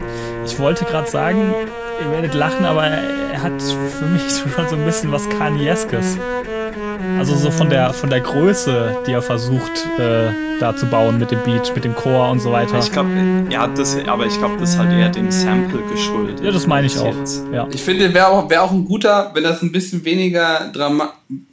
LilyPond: \new Staff \with { instrumentName = "cello" } { \time 4/4 \tempo 4 = 107 ais,4 ais4 a4 ais4 | c'4 cis'4 cis4 cis'4 | b8 a8 gis4 a8 fis8 b8 a8 | gis8 fis8 e4 b2~ |
b4 e'4 dis'4 cis'4 | b4 ais4 gis4 fis4 | cis4 gis4 f4 fis4 | gis4 cis2. | }